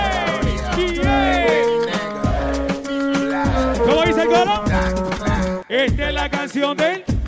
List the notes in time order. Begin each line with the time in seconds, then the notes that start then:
0.00 G#3
0.94 C#4
1.41 A#3
1.88 G#3
2.34 C#3
2.83 C#4
3.52 C4
3.76 A#3
4.00 A3
4.21 A#3
4.48 G#3
4.70 F#3
5.18 G#3
5.37 F#3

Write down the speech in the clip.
¿Cómo dice el coro? Esta es la canción del